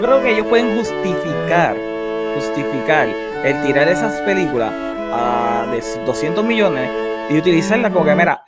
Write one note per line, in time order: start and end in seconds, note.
0.00 0.41 G#3
0.00 0.83 E4
0.00 0.43 B4
0.00 0.21 E5
0.21 0.42 D5
0.42 0.84 A3
0.42 1.26 A4
0.42 0.84 C#5
0.84 1.24 D3
0.84 1.25 F#4
0.84 1.67 D5
1.24 1.65 E3
1.24 1.45 B3
1.24 1.66 G#4
1.48 3.32 E4
1.65 3.31 A3
1.65 4.97 A4
1.65 3.33 C#5
3.32 4.14 D3
3.32 4.56 D4
3.32 4.55 F#5
4.14 4.55 D4
4.55 4.95 C#4
4.55 7.86 E4
4.55 5.79 E5
4.95 5.78 G#3
4.95 5.79 B4
5.79 7.47 A3
5.79 8.27 A4
5.79 7.89 C#5
7.48 7.87 G3
7.86 8.28 F#3
7.86 8.28 A3
7.86 8.28 D5